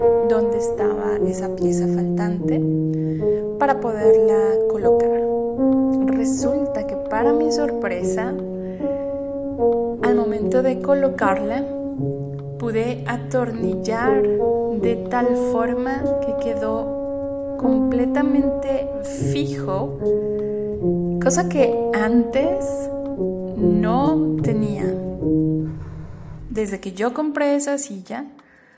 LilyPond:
\new Staff \with { instrumentName = "tuba" } { \time 4/4 \tempo 4 = 75 ais4 gis8 fis8 f4 dis4 | gis4 a4 ais4 c'4 | cis'4 ais4 fis4 cis'4 | ais8 gis8 fis4 cis'4 cis4~ |
cis4 fis8 gis8 ais8 fis8 b4 | cis'2 c'4 cis'4 | cis4 gis4 f4 ais4 | cis'4 fis8 f8 dis8 cis8 fis8 dis8 | }